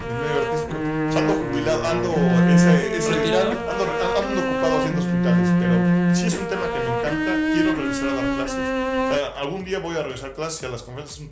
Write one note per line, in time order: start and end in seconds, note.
0.00 0.69 A#3
0.70 1.40 D#3
1.40 2.10 A#2
2.15 2.80 F3
2.80 3.51 A3
3.53 4.22 A#3
4.22 4.90 C4
4.90 6.31 F3
6.36 7.07 A#3
7.08 7.76 D#4
7.76 8.47 C#4
8.47 9.18 C4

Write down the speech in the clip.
En el medio artístico. Pues ando jubilado, ando ese, ese- ¿Retirado? Ando, ando ocupado haciendo hospitales, pero sí es un tema que me encanta. Quiero regresar a dar clases. O sea, algún día voy a regresar a clases y a las conferencias es un